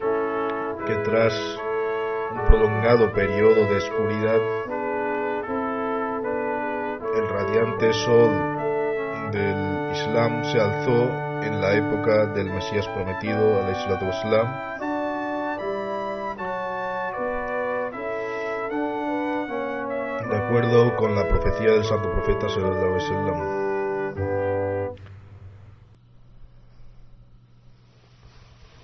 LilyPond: <<
  \new Staff \with { instrumentName = "trumpet" } { \time 4/4 \tempo 4 = 77 a'4 b'4 cis''4 d''4 | e''4 cis''4 b'4 a'4 | b'4 cis''4 d''4 e''4 | fis''1 |
a''8 g''16 a''16 g''2 a''4 | b''4 a''4 d''4 e''4 | fis''4. e''8 d''4 e''8 d''8 | cis''4 d''4 b'4 g'4 | }
  \new Staff \with { instrumentName = "horn" } { \time 4/4 e'2 a'2 | b'4 a'4 gis'4 a'4~ | a'8 gis'8 a'2.~ | a'1~ |
a'4 d''4 e''4 d''4~ | d''4 cis''4 b'4 a'4~ | a'8 b'8 cis''4 b'2 | a'2 g'4 d'4 | }
  \new Staff \with { instrumentName = "trombone" } { \time 4/4 cis'4 e'2 fis'4 | e'2 d'4 e'4 | d'4 e'4 d'4. cis'8 | d'1 |
e'4 fis'4 e'4 fis'4 | e'4 fis'2 e'4 | d'4 cis'4 fis'4 e'4~ | e'4 d'2 b4 | }
  \new Staff \with { instrumentName = "tuba" } { \time 4/4 a4 gis4 a4 gis8 fis8 | gis4 a4 b4 c'4 | b4 a8 g8 fis8 d8 a4 | d2. d'4 |
cis'4 b4 cis'4 d'4 | g4 fis4 b4 cis'4 | d'4 ais4 b8 a8 gis4 | a8 g8 fis8 d8 g4 g,4 | }
>>